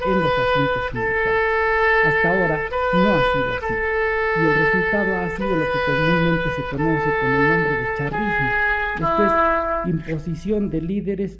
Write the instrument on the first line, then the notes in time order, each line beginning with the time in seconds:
oboe
0.00 B4
0.94 A4
2.71 B4
3.61 A4
5.39 B4
6.77 A4
8.11 G#4
9.00 E4